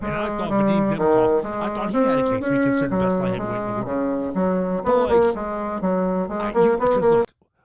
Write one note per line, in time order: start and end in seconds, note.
0.01 0.48 G#3
0.48 0.97 G3
0.97 1.42 D#3
1.42 1.91 G#3
1.92 2.40 C4
2.40 2.89 C#4
2.90 3.37 F#3
3.37 3.84 G#3
3.84 4.33 C#3
4.34 4.82 F#3
4.83 5.07 B3
5.08 5.32 A#3
5.34 5.81 G#3
5.81 6.28 F#3
6.28 6.52 G#3
6.53 6.77 A#3
6.78 7.01 B3
7.01 7.25 A#3